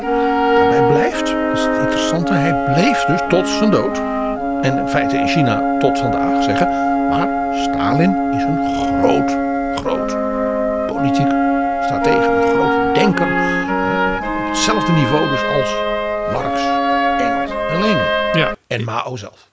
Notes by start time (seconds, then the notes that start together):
0.00 A#3 C#4 A#4 F#5
1.09 C4 D#4 G#4 D#5
2.18 C#4 F5
3.27 G#3 D#5
3.86 C4
4.35 C#3 C#4 F5
8.78 C#4
9.83 G#3 C4 D#5
10.91 C#4 F5
12.00 A#3 A#4
12.55 F#5
13.11 F3 G#4 G#5
13.66 F#3 A#4
14.19 G#3 D#4 C5
15.28 G#4 D#5
16.38 C#4 C#5 F5
17.45 G#3 C5 D#5